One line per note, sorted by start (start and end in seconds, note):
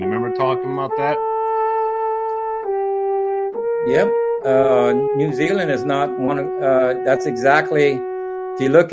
0.00 0.88 F#4
0.88 2.64 A4
2.64 3.52 G4
3.54 4.42 A#4
4.42 5.29 G#4
5.29 8.82 F#4